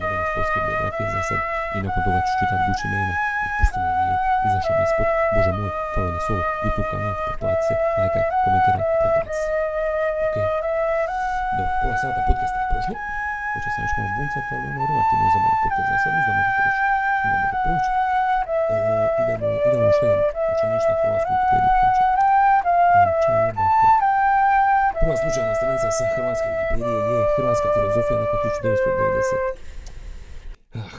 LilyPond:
\new Staff \with { instrumentName = "flute" } { \time 4/4 \tempo 4 = 65 dis''4 e''4 fis''4 gis''4 | fis''4 e''4 dis''2 | e''4 fis''8 e''8 dis''4. e''8 | fis''2 gis''2 |
a''4 g''2 fis''4 | e''4 d''4 e''4 fis''4 | g''8 f''8 e''8 a''8 g''4 e''4~ | e''4 d''2 c''4 | }